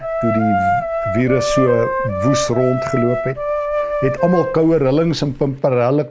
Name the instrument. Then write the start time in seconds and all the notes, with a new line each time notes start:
flute
0.00 E5
0.39 F5
0.80 E5
1.26 D5
1.67 C5
2.08 D5
2.51 E5
3.35 D5
4.17 C5